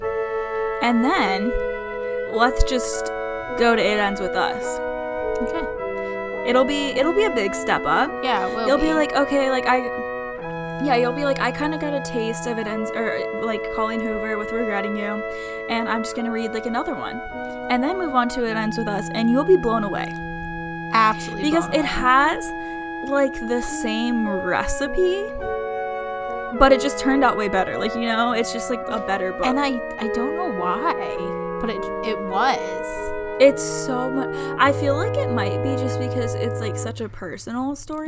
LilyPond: <<
  \new Staff \with { instrumentName = "trumpet" } { \time 4/4 \tempo 4 = 52 e''2~ e''8 fis''4.~ | fis''4 e''2 dis''4~ | dis''4 gis''2 e''4~ | e''2 fis''2 |
gis''1~ | gis''2 fis''4 e''4~ | e''4 dis''2 cis''4 | b'4 ais'4 gis'2 | }
  \new Staff \with { instrumentName = "horn" } { \time 4/4 cis''4 b'4 cis''4 b'4~ | b'2~ b'8 a'8 b'4~ | b'2. cis''4~ | cis''2. b'4~ |
b'1~ | b'4 cis''2 b'4 | cis''2 b'4. ais'8~ | ais'8 gis'4 g'8 dis'2 | }
  \new Staff \with { instrumentName = "trombone" } { \time 4/4 a'4 b'4 e'2 | dis'4 e'8 dis'8 e'4 fis'4~ | fis'4 e'2.~ | e'2. dis'4 |
e'1~ | e'2 fis'4 gis'4 | fis'4. dis'8 gis'4. dis'8~ | dis'4.~ dis'16 cis'16 b2 | }
  \new Staff \with { instrumentName = "tuba" } { \time 4/4 a4 gis4 a4 b4~ | b8 a8 g4 c'4 b4~ | b4 e2 a4~ | a2. b4 |
e2. e'4~ | e'8 dis'8 cis'8 b8 a8. ais16 gis4 | ais8 fis8 b8 ais8 gis8 fis8 f8 g8 | gis4 dis4 gis,2 | }
>>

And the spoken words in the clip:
And then let's just go to It Ends With Us. Okay. It'll be it'll be a big step up. Yeah, it will You'll be like, okay, like I yeah, you'll be like, I kind of got a taste of it ends or like Colleen Hoover with regretting you, and I'm just gonna read like another one, and then move on to it ends with us, and you'll be blown away absolutely because it away. has like the same recipe, but it just turned out way better. Like you know, it's just like a better book. and I I don't know why, but it it was. It's so much. I feel like it might be just because it's like such a personal story.